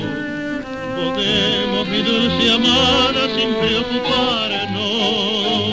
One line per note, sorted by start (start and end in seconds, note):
0.00 0.62 D4
0.62 1.24 C4
1.24 1.86 B3
1.86 2.48 C4
2.49 3.10 B3
3.11 3.72 A3
3.72 4.32 B3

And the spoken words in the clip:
Podemos, mi dulce amada, sin preocuparnos,